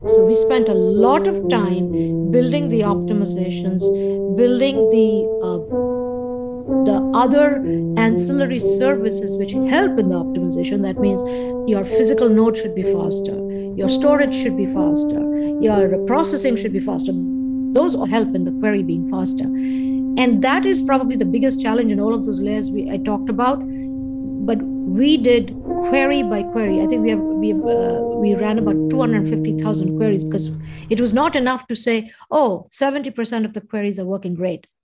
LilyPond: \new Staff \with { instrumentName = "tuba" } { \time 4/4 \tempo 4 = 63 a4 g8 f8 e4 f4 | g4 a4 b4 c'4 | e8 f8 g4 c'4. b8~ | b8 a4 g4 c'4 d'8~ |
d'8 g4 c'2~ c'8~ | c'1~ | c'2. f'4 | dis'4 ais4 dis2 | }